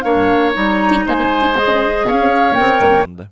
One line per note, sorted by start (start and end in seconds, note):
0.00 0.54 A#3
0.00 0.53 D4
0.00 1.05 C#5
0.00 0.50 F5
0.53 1.05 G3
0.53 1.54 D#4
0.53 1.06 A#5
1.05 2.06 G#3
1.05 2.06 C5
1.05 1.56 G#5
1.56 2.53 G#4
1.56 2.07 D#5
2.07 2.59 C#4
2.07 3.05 C#5
2.07 2.54 F5
2.53 3.03 A#4
2.53 3.04 G5
2.59 2.80 C4
2.80 3.05 A#3